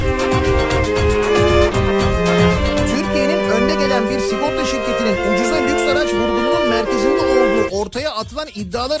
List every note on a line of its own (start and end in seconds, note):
0.00 0.45 C4
0.00 1.27 D#4
0.00 0.85 G4
0.00 1.27 C5
0.45 0.83 A#3
0.83 1.68 G#3
0.83 1.70 G#4
1.27 1.71 F4
1.27 1.70 D5
1.70 2.13 G3
1.70 2.13 G4
1.70 2.99 C5
1.70 2.56 D#5
2.13 2.57 F3
2.13 2.56 G#4
2.56 4.28 G3
2.56 3.00 D4
2.56 4.27 D5
3.01 5.14 G4
3.01 4.28 B4
4.28 4.69 C4
4.28 6.00 C5
4.28 5.14 D#5
4.69 5.12 A#3
5.14 5.99 A3
5.14 6.85 F4
5.14 5.99 F5
5.99 7.70 A#3
5.99 6.66 A#4
5.99 6.84 D5
6.66 6.85 A4
6.84 7.70 E4
6.84 7.70 G4
6.84 7.70 C5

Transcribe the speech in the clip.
Türkiye'nin önde gelen bir sigorta şirketinin ucuza lüks araç vurgununun merkezinde olduğu ortaya atılan iddialar